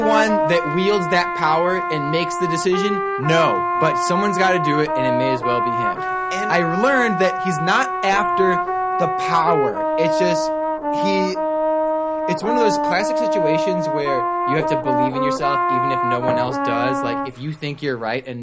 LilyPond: \new Staff \with { instrumentName = "trombone" } { \time 4/4 \tempo 4 = 111 d'8 dis'8 f'2.~ | f'4 g'4 f'2~ | f'4 dis'4 f'4 fis'4~ | fis'2. f'4 |
fis'4. gis'8 dis'2 | d'4 dis'2 d'4 | dis'2 f'4 dis'8 d'8 | c'8 f'4. dis'8 cis'4. | }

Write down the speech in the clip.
one that wields that power and makes the decision? No, but someone's got to do it, and it may as well be him. And- I learned that he's not after the power. It's just he. It's one of those classic situations where you have to believe in yourself, even if no one else does. Like if you think you're right and